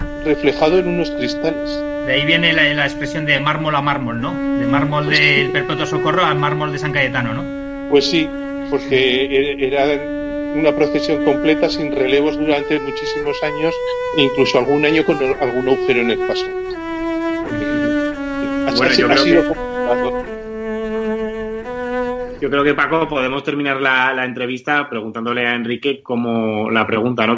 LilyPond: \new Staff \with { instrumentName = "cello" } { \time 4/4 \tempo 4 = 86 d'1~ | d'2 cis'4 fis'4~ | fis'2 cis'2~ | cis'2 d'2~ |
d'2 a'4 b'4~ | b'4 a'8 g'8 fis'2 | e'4 d'4 cis'4 d'4 | b4 a2 b4 | }